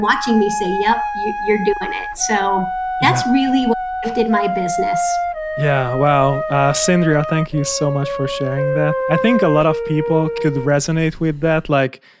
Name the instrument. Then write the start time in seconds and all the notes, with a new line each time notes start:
flute
0.00 G#5
2.17 F#5
4.29 F5
5.33 D#5
7.51 C#5
8.56 C5
9.65 A#4